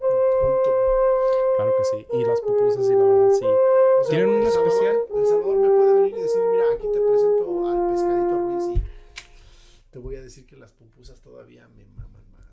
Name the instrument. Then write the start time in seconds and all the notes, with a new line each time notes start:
horn
0.00 C5
2.09 A#4
2.42 G#4
2.75 G4
3.41 C5
4.05 A#4
5.09 G#4
5.42 G4
6.12 A#4
6.80 G#4
7.46 F4